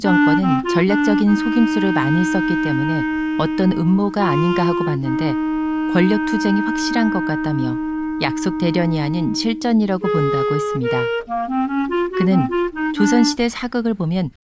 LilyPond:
\new Staff \with { instrumentName = "clarinet" } { \time 4/4 \tempo 4 = 144 d'4 c'8 f'8 d'4 dis'4~ | dis'1~ | dis'2 f'2 | dis'1~ |
dis'1~ | dis'1 | gis'2 ais'4 ais8 c'8 | cis'8 f'8 fis'8 c'8 f'8 dis'8 d'4 | }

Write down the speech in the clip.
정권은 전략적인 속임수를 많이 썼기 때문에 어떤 음모가 아닌가 하고 봤는데 권력 투쟁이 확실한 것 같다며 약속 대련이 아닌 실전이라고 본다고 했습니다. 그는 조선시대 사극을 보면